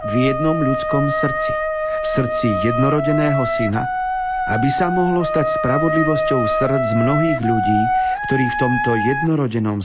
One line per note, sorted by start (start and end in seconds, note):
0.00 2.96 D#5
2.96 3.70 E5
3.72 5.19 F#5
5.19 6.65 D#5
6.65 7.39 E5
7.41 8.14 F#5
8.14 9.26 G#5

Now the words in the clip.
v jednom ľudskom srdci, v srdci jednorodeného syna, aby sa mohlo stať spravodlivosťou srdc mnohých ľudí, ktorí v tomto jednorodenom